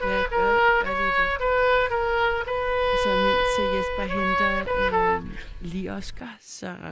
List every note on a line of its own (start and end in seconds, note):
0.00 0.27 B4
0.31 0.84 A#4
0.84 1.39 C#5
1.39 1.89 B4
1.89 2.44 A#4
2.46 4.08 B4
4.08 4.63 C#5
4.66 4.91 B4
4.91 5.19 A4